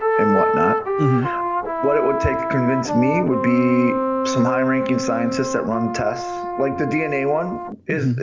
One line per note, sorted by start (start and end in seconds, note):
0.00 0.81 A4
0.85 1.23 G4
1.23 1.64 F4
1.64 2.86 E4
2.86 3.26 D4
3.27 5.69 C4
5.69 7.72 F4